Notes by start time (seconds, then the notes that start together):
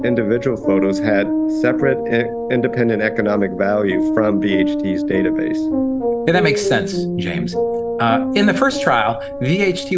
0.00 C#4
0.63 D4
1.22 D#4
1.79 A#3
3.90 D#4
4.50 D4
5.13 D#4
5.71 C4
6.00 A#3
6.32 G#3
6.61 G3
6.91 F3
7.52 A#3
8.08 C4
8.71 C#4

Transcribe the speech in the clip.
individual photos had separate independent economic value from VHT's database. Yeah, that makes sense, James. Uh, in the first trial, VHT